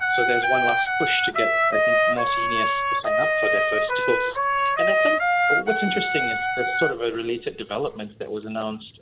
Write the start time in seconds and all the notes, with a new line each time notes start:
0.00 F#5
0.42 G5
0.86 F#5
1.34 E5
1.72 D#5
2.16 C#5
3.04 D#5
3.89 B4
4.34 C#5
4.76 D#5
5.19 F5
5.66 F#5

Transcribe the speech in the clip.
So there's one last push to get, I think, more seniors to sign up for their first dose. And I think what's interesting is there's sort of a related development that was announced